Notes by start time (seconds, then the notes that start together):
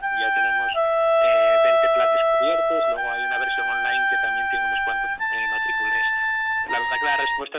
0.00 G5
0.74 E5
2.96 G5
5.18 A5
6.67 A#5